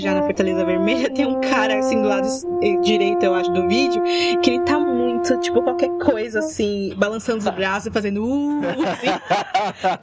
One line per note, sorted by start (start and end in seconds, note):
0.00 0.34 D4
0.37 1.05 E4
1.07 2.42 C4
2.42 6.34 F4
6.34 6.51 D#4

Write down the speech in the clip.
já na Fortaleza Vermelha, tem um cara assim do lado eh, direito, eu acho, do vídeo, que ele tá muito, tipo, qualquer coisa assim, balançando os braços e fazendo uh, assim.